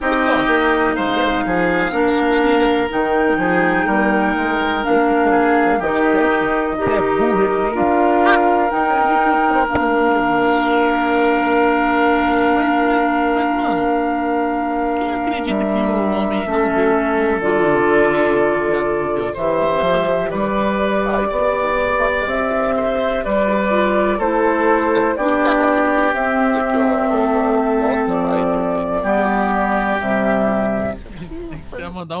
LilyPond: <<
  \new Staff \with { instrumentName = "flute" } { \time 4/4 \tempo 4 = 62 dis''4 f''2 g''4~ | g''4 f''4 dis''2 | f''4 g''4 f''2~ | f''1 |
e''2 d''2 | e''4 d''2 e''4 | d''4 c''4 d''4 e''4~ | e''4 d''2 e''4 | }
  \new Staff \with { instrumentName = "oboe" } { \time 4/4 g'4 c''8 gis'8 ais'4. gis'8 | ais'4. gis'8 g'4 ais'4~ | ais'1~ | ais'1~ |
ais'4 a'2. | c''4 b'4 d''4. c''8 | b'4 a'4 g'2 | a'2 g'2 | }
  \new Staff \with { instrumentName = "clarinet" } { \time 4/4 dis'2 d'4 dis'4~ | dis'4 d'4 dis'4 g'4 | f'4 dis'4 d'2~ | d'1~ |
d'4 cis'4 f'2 | g'1~ | g'8 f'8 e'4 d'4 c'4~ | c'2 b4 g4 | }
  \new Staff \with { instrumentName = "bassoon" } { \time 4/4 c'8 ais8 gis8 f8 ais4 dis8 f8 | g8 gis8 ais4 dis4 dis'4 | d'4 dis'4 ais2~ | ais1 |
g4 a4 d2 | e8 f8 g4 b4 c'4 | g4 a4 b4 c'4 | a4 f4 g4 c4 | }
>>